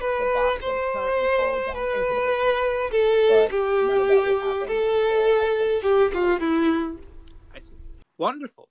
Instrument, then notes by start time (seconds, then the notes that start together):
violin
0.00 B4
0.61 C5
1.74 B4
2.91 A4
3.50 G4
4.67 A4
5.82 G4
6.14 F4
6.39 E4